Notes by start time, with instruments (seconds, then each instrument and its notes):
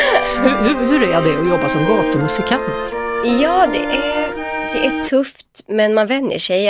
0.00 bassoon B3, cello G4, flute D5, oboe G5
0.33 bassoon G3, oboe F5
0.73 bassoon C4, flute C5, oboe D#5
1.44 cello D#4, oboe G5
1.82 bassoon A#3
2.17 bassoon A3, cello F4, oboe F5
2.53 oboe D#5
2.89 bassoon A#3, flute A#4, oboe D5
3.26 bassoon C4, oboe D#5
3.61 bassoon D4, oboe F5
4.34 cello D#4, bassoon D#4, oboe G5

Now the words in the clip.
hur, hur, hur är det att jobba som gatumusikant? Ja, det är, det är tufft men man vänjer sig.